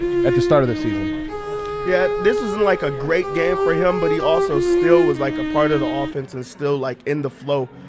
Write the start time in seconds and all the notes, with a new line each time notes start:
0.00 F4
0.65 D#4
1.28 G#4
3.22 G4
3.88 G#4
4.19 G4
4.52 F4
5.14 D#4